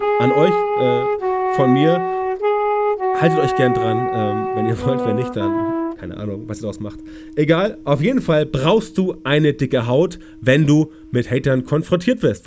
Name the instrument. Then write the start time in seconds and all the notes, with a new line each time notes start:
saxophone
0.00 G#4
1.17 F#4
2.39 G#4
2.96 F#4
4.76 B3
5.35 E4
5.93 D#4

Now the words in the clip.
an euch äh, von mir. Haltet euch gern dran, ähm, wenn ihr wollt, wenn nicht, dann keine Ahnung, was ihr daraus macht. Egal, auf jeden Fall brauchst du eine dicke Haut, wenn du mit Hatern konfrontiert wirst,